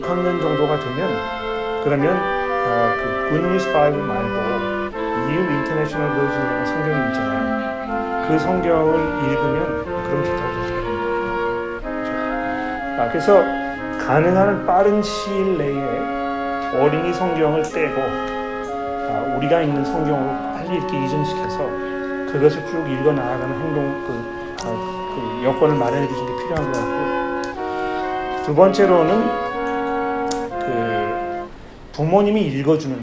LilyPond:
<<
  \new Staff \with { instrumentName = "flute" } { \time 4/4 \tempo 4 = 61 e''4 f''4 g''8 f''8 e''4 | d''4 c''4 d''4 e''4 | f''4 d''4 c''4 cis''4 | dis''8 f''16 fis''16 f''4 dis''2 |
f''4 fis''4 gis''4 f''4 | fis''4 a''4 gis''2~ | gis''4 ais''2 gis''4 | fis''4 f''4 fis''4 f''4 | }
  \new Staff \with { instrumentName = "oboe" } { \time 4/4 c''2 d''4. c''8 | b'4 a'4 g'2 | f'4 ais'4 a'4 ais'4 | gis'2. c''4 |
cis''2 dis''4 cis''4~ | cis''1~ | cis''2. b'4 | ais'8 c''8 cis''2 c''4 | }
  \new Staff \with { instrumentName = "clarinet" } { \time 4/4 g'4 a'4 g'2~ | g'8 f'8 e'4 d'4 c'4~ | c'4 d'8 dis'8 f'2 | dis'4 cis'4 dis'4 gis'4~ |
gis'4 ais'4 gis'2 | cis'4 fis'2 f'4~ | f'4 fis'2 f'4 | fis'4 gis'4 cis'4 f'4 | }
  \new Staff \with { instrumentName = "bassoon" } { \time 4/4 c'4 a4 b4 c'4 | g4 a4 b4 c'4 | a4 ais4 f4 ais4 | c'4 cis'4 c'4 gis4 |
cis'4 c'8 ais8 c'4 cis'4 | a8 gis8 fis4 cis'4 cis4~ | cis4 fis8 gis8 ais8 b8 cis'4 | dis'4 cis'8 b8 ais4 gis4 | }
>>